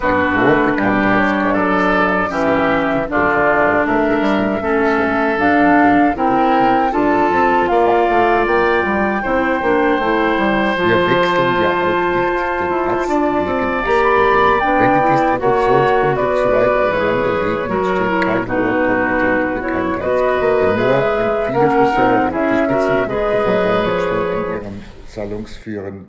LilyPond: <<
  \new Staff \with { instrumentName = "flute" } { \time 4/4 \tempo 4 = 78 b'4. cis''8 d''4 e''4 | d''4 e''2 f''4 | g''4 a''4 f''4 g''4~ | g''2 a''2~ |
a''2 ais''16 b''8. g''4 | fis''4 d''4 cis''2 | b'4. cis''8 dis''4 e''4 | fis''4 e''4 dis''4 cis''4 | }
  \new Staff \with { instrumentName = "oboe" } { \time 4/4 fis'4 g'4 a'4 g'4 | f'4 ais'4 a'2 | ais'4 a'4 d''2 | c''1~ |
c''4 d''2. | cis''4 b'2 ais'4 | fis'2 b'2 | ais'4 gis'8 ais'8 b'2 | }
  \new Staff \with { instrumentName = "clarinet" } { \time 4/4 d'2. cis'4 | d'2 cis'4 d'4 | e'4 f'2. | e'8 d'8 e'4 f'2~ |
f'2 g'4 d'8 e'8 | fis'2 gis'4 fis'8 e'8 | dis'4. e'8 fis'4 gis'4 | cis'8 dis'8 e'8 fis'8 gis'2 | }
  \new Staff \with { instrumentName = "bassoon" } { \time 4/4 b8 a8 g4 fis4 e4 | d4 a8 g8 a4 d'4 | c'4 d'8 c'8 ais8 a8 ais8 g8 | c'8 ais8 a8 g8 f2 |
f'8 e'8 d'8 c'8 ais4 b4 | ais4 b4 e4 fis4 | b,2 b8 ais8 gis4 | ais8 c'8 cis'4 gis8 fis8 f4 | }
>>